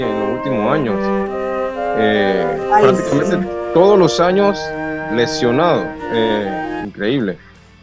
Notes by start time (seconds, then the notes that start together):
0.00 C4 D#4 G4 C5
0.42 G#3 C5
0.85 G3 G4 B4 D5
1.27 C4 C5 D#5
1.72 G#4 D5 F5
2.13 B3 G4 G5
2.36 F5
2.56 C4 C5 D#5
2.80 A#3
2.99 A3 F4
3.41 A#3 A#4 D5
4.24 D#3 D#4 G5
5.99 D4 F4 A#5
6.43 D#4 G5
6.62 F4 G#5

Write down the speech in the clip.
en los últimos años. Eh, prácticamente todos los años lesionado. Eh, increíble.